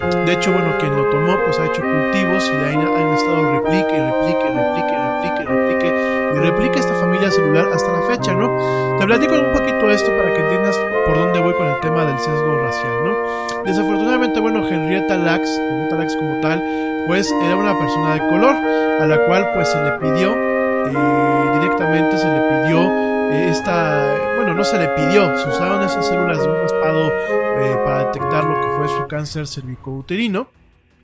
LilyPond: <<
  \new Staff \with { instrumentName = "trumpet" } { \time 4/4 \tempo 4 = 66 f''4 c''4 dis''4 f''4 | g''2 dis''4 d''4~ | d''4 c''4 dis''2~ | dis''8 f''8 d''2 g''4~ |
g''2. ais''4 | g''4 f''4 dis''4 f''4 | g''4 gis''2 f''4 | fis''8 f''8 dis''2 cis''4 | }
  \new Staff \with { instrumentName = "horn" } { \time 4/4 c''2. ais'4~ | ais'8 c''8 d''4 c''2 | b'4 g'4 c''4 ais'4 | c''4 ais'2.~ |
ais'1~ | ais'8 dis''8 d''4 c''4 ais'4~ | ais'4 gis'4 c''4 cis''4~ | cis''2 c''4 gis'4 | }
  \new Staff \with { instrumentName = "trombone" } { \time 4/4 gis'2 g'4 f'4 | dis'4 d'4 g'4 gis'4 | g'8 f'8 dis'4 g'2 | f'2. dis'4~ |
dis'2. f'4 | dis'8 ais'4 gis'8 g'4 f'4 | dis'2 gis'2 | cis'4 ais'4 gis'8 fis'8 f'4 | }
  \new Staff \with { instrumentName = "tuba" } { \time 4/4 f8 g8 gis8 ais8 c'4 d'4 | dis'4 b4 c'4 f4 | g4 c4 c'4 g4 | a4 ais2 dis'4~ |
dis'2. d'4 | dis'4 ais4 c'4 d'4 | dis'4 c'4 gis4 cis'8 c'8 | ais8 gis8 fis4 gis4 cis4 | }
>>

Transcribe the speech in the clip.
De hecho, bueno, quien lo tomó, pues ha hecho cultivos y de ahí han estado replique y replique y replique y replique y replique y replique esta familia celular hasta la fecha, ¿no? Te platico un poquito esto para que entiendas por dónde voy con el tema del sesgo racial, ¿no? Desafortunadamente, bueno, Henrietta Lacks, Henrietta Lacks como tal, pues era una persona de color a la cual pues se le pidió eh, directamente se le pidió esta, bueno, no se le pidió, se usaron esas células de un raspado eh, para detectar lo que fue su cáncer cervicouterino.